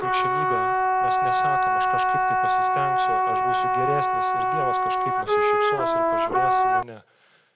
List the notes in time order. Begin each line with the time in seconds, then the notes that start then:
0.00 F#4
5.26 G#4
5.78 E4
6.33 F#4